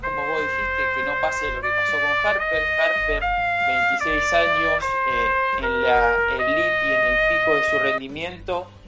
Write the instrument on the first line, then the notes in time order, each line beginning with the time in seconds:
trumpet
0.03 C5
1.62 D5
2.39 D#5
3.20 F5
4.00 D5
4.81 C5
5.62 A#4
6.38 D#5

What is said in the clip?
como vos dijiste, que no pase lo que pasó con Harper. Harper, 26 años en la elite y en el pico de su rendimiento